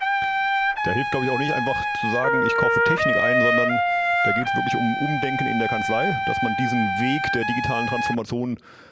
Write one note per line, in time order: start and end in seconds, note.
0.00 0.74 G5
0.76 2.23 G#5
2.23 2.97 A#4
2.97 3.69 D#5
3.69 4.43 F5
4.44 7.40 G5
7.40 8.14 G#5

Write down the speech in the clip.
Da hilft, glaube ich, auch nicht einfach zu sagen, ich kaufe Technik ein, sondern da geht es wirklich um Umdenken in der Kanzlei, dass man diesen Weg der digitalen Transformation